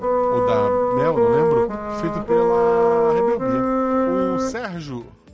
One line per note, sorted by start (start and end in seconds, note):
0.00 1.13 B3
1.14 1.67 A#3
1.67 2.24 G#3
2.27 3.38 A#3
3.38 4.51 C4